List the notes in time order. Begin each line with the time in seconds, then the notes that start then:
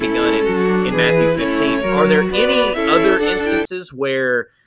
0.00 A3 C#4 E4 A4
0.24 G#3
0.44 F#3 F#4
0.66 D4
0.89 E3 G#4 B4
1.17 E4
1.34 A3 C#4 E4 C#5
1.81 F#3 F#4 A#4
2.30 B3 B4 D5
2.73 C#4 E4 A4 E5
3.18 D4 F#5
3.44 E4 G5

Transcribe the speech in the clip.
begun in in matthew 15 are there any other instances where